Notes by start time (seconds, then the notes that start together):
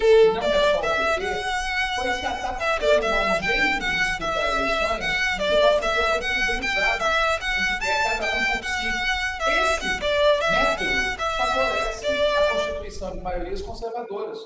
0.00 A4
0.41 D5
0.82 E5
1.20 F#5
2.59 E5
2.80 D5
3.01 E5
3.41 G5
3.79 F#5
4.20 E5
5.00 F#5
5.39 D5
5.82 E5
6.20 F#5
6.61 G5
6.99 E5
7.40 F#5
7.80 A5
8.21 G5
8.61 F#5
9.39 E5
9.80 F#5
10.01 D5
10.41 E5
10.77 F#5
11.18 E5
12.03 D5